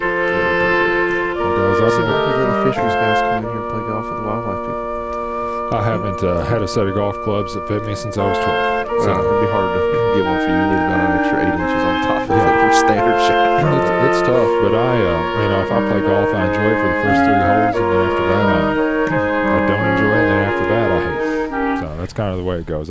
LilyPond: <<
  \new Staff \with { instrumentName = "flute" } { \time 4/4 \tempo 4 = 88 c''2 d''4 dis''4 | f''4 d''2.~ | d''1 | f''4 d''2 g''4~ |
g''4 gis''4 g''4 f''4 | dis''4 cis''2. | c''4 f''4 cis''4 dis''8 cis''8 | c''4 cis''8 c''8 ais'2 | }
  \new Staff \with { instrumentName = "oboe" } { \time 4/4 a'2 ais'2 | c''4 ais'2.~ | ais'1 | c''4 ais'2.~ |
ais'4 c''4 g'4 c''4 | a'4 ais'2. | gis'2 ais'2 | gis'2.~ gis'8 g'8 | }
  \new Staff \with { instrumentName = "clarinet" } { \time 4/4 f'2. g'4 | f'1~ | f'1~ | f'2. dis'4~ |
dis'2 e'4 f'4~ | f'2. dis'4~ | dis'4 cis'8 dis'8 f'4 dis'4~ | dis'4 cis'8 dis'8 f'4 dis'8 cis'8 | }
  \new Staff \with { instrumentName = "bassoon" } { \time 4/4 f2 ais4 a8 g8 | a4 ais2.~ | ais1 | a4 ais2 dis'4 |
d'4 c'4 ais4 a4 | f4 ais4. gis8 g8 dis8 | gis4 cis'8 c'8 ais8 gis8 g8 dis8 | gis8 g8 f8 dis8 cis4 dis4 | }
>>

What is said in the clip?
Yeah, they're pretty good. yeah. Well, guys, I've See never, why we letting the fisheries guys come in here and play golf with the wildlife people? I haven't uh, had a set of golf clubs that fit me since I was twelve. Well, So it'd be hard to get one for you. You need about an extra eight inches on top of Yeah. the standard shaft, it's, probably. it's tough, but I, uh, you know, if I play golf, I enjoy it for the first three holes, and then after that, I'm, I don't enjoy it, and then after that, I hate it. So that's kind of the way it goes.